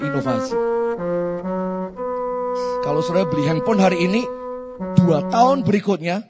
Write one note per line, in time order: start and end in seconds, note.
0.00 0.24 C#4
0.24 0.48 C4
0.49 0.96 A#3
0.97 1.42 F3
1.42 1.90 F#3
1.95 4.78 B3
4.78 5.72 F#3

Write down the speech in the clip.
inovasi. Kalau saudara beli handphone hari ini, dua tahun berikutnya,